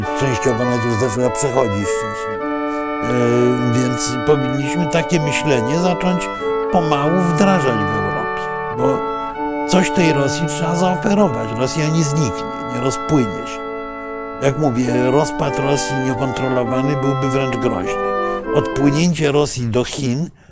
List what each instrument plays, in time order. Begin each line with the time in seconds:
0.00 tuba D4, trombone F#4, saxophone A4, oboe D5
0.28 tuba C#4
0.60 tuba B3, saxophone B4
1.18 tuba C#4, trombone E4, saxophone A4, oboe E5
1.51 saxophone B4
1.80 tuba A3, trombone A4, saxophone C#5
2.38 tuba D4, saxophone D5, oboe F#5
4.60 trombone D4, saxophone A4
4.90 tuba C#4
5.19 tuba B3, saxophone B4
5.49 tuba A3
5.76 tuba G3, oboe E5
6.36 tuba A3, trombone C#4, saxophone A4
6.68 oboe D5
6.98 tuba D3, trombone F#4
8.16 tuba F#3
8.77 tuba A3, trombone C#4, oboe E5
9.33 tuba D4, trombone D4, oboe F#5
9.95 tuba D3
11.13 tuba A3, trombone C#4, oboe E5
14.82 tuba D4, trombone D4, oboe F#5
15.44 tuba B3, saxophone G4, oboe G5
16.16 oboe F5
16.63 trombone C4, tuba C4, oboe E5
17.82 tuba G3, trombone B3, oboe D5
18.12 saxophone F4
18.41 tuba A3, trombone C4, saxophone E4, oboe C5
18.71 tuba G3, trombone E4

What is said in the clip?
częściowo nawet już zaczęła przechodzić szczęśliwie. E, więc powinniśmy takie myślenie zacząć pomału wdrażać w Europie, bo coś tej Rosji trzeba zaoferować. Rosja nie zniknie, nie rozpłynie się. Jak mówię, rozpad Rosji niekontrolowany byłby wręcz groźny. Odpłynięcie Rosji do Chin